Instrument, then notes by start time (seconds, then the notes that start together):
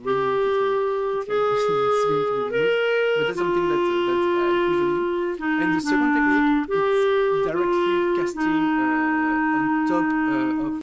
clarinet
0.04 G4
1.27 G#4
2.50 A#4
3.34 F4
5.39 D#4
5.83 D4
6.67 G4
7.52 F4
8.33 D#4